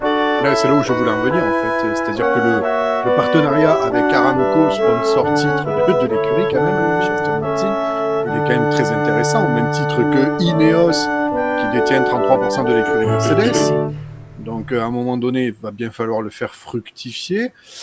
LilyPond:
<<
  \new Staff \with { instrumentName = "clarinet" } { \time 4/4 \tempo 4 = 138 d''4 e''4 fis''4 gis''4~ | gis''4 fis''4 e''4 d''4 | e''4 fis''4 e''2 | fis''4 e''4 cis''4 fis''4~ |
fis''4 e''2 fis''4~ | fis''1 | d''4 fis''4 g''4 fis''4 | e''8 fis''16 g''16 fis''4 e''4 d''4 | }
  \new Staff \with { instrumentName = "horn" } { \time 4/4 a'2 b'2~ | b'4 cis''2 b'4 | a'8 g'8 fis'4 b'4 a'4~ | a'4 b'4 a'2~ |
a'1~ | a'1~ | a'2 b'4 fis'4 | b'4 a'4. g'8 fis'4 | }
  \new Staff \with { instrumentName = "trombone" } { \time 4/4 fis'4 e'4 fis'4 e'4~ | e'4 cis'4 fis'2 | e'4 d'2 cis'4 | d'8 cis'8 b4 e'4 d'4~ |
d'4 cis'2 d'4~ | d'1 | a4 d'2.~ | d'2 cis'4 a4 | }
  \new Staff \with { instrumentName = "tuba" } { \time 4/4 d'4 cis'4 dis'4 e'4~ | e'4 ais2 b4 | cis'4 d'4 g4 a4 | d4 gis4 a4 d8 e8 |
fis8 d8 a2 d4~ | d2. d'4 | cis'4 d'4 b4 a4 | g4 a4 a,4 d4 | }
>>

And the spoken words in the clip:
C'est là où je voulais en venir, en fait. C'est-à-dire que le, le partenariat avec Aramco, sponsor titre de, de l'écurie, quand même, hein, chez Aston Martin, il est quand même très intéressant, au même titre que Ineos, qui détient 33% de l'écurie Mercedes. Donc, euh, à un moment donné, il va bien falloir le faire fructifier.